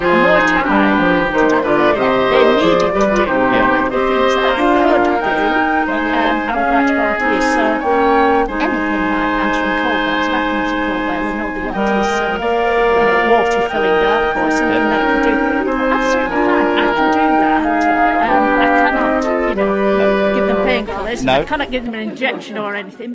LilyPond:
<<
  \new Staff \with { instrumentName = "flute" } { \time 4/4 \tempo 4 = 92 c''4 b'4 c''8 d''8 dis''4 | d''4 c''4 dis''4 f''4 | g''4 gis''4 f''8 dis''8 gis''4 | g''4 gis''2.~ |
gis''2 g''4 f''4~ | f''4 g''2. | gis''2 g''4 f''4 | g''8 f''8 dis''4 d''2 | }
  \new Staff \with { instrumentName = "oboe" } { \time 4/4 gis'4 g'4. b'8 c''4~ | c''8 b'8 g'4 c''4. ais'8~ | ais'4 c''4 gis'2 | cis''4 c''2.~ |
c''2 dis''4 d''4~ | d''4 dis''4 ais'2 | c''4 ais'2 gis'4 | g'4. a'8 b'2 | }
  \new Staff \with { instrumentName = "clarinet" } { \time 4/4 f'8 dis'8 d'4 dis'8 f'8 g'4 | gis'8 g'16 f'16 dis'4 g'4 f'4 | dis'2 cis'4 dis'4 | cis'4 dis'2.~ |
dis'2 ais'2~ | ais'2 dis'2~ | dis'4 f'4 dis'2 | d'4 dis'8 f'8 g'2 | }
  \new Staff \with { instrumentName = "bassoon" } { \time 4/4 f4 g8 f8 dis8 d8 c8 dis8 | f8 g8 c4 c'4 d'4 | dis'4 gis4 cis'4 c'4 | ais4 gis2.~ |
gis2 g8 gis8 ais4~ | ais4 dis4 dis'4 cis'4 | c'4 d'4 dis'2 | b4 c'4 g2 | }
>>